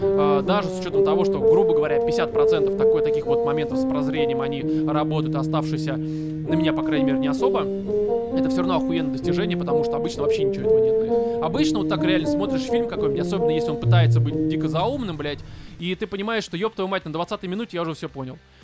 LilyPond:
\new Staff \with { instrumentName = "tuba" } { \time 4/4 \tempo 4 = 130 g4 fis4 g4 a4 | ais4 a8 g8 a4 ais4 | c'4 ais4 dis2~ | dis2 dis'4 c'4 |
g4 gis8 ais8 c'2 | f4 ais4 a8 g8 a4 | ais4 dis4 dis'8 d'8 c'8 ais8 | gis8 f8 ais4 ais,4 dis4 | }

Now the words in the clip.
даже с учетом того, что, грубо говоря, 50% такой, таких вот моментов с прозрением, они работают, а оставшиеся на меня, по крайней мере, не особо, это все равно охуенное достижение, потому что обычно вообще ничего этого нет, блядь. Обычно вот так реально смотришь фильм какой-нибудь, особенно если он пытается быть дико заумным, блядь, и ты понимаешь, что ёб твою мать, на 20 минуте я уже все понял.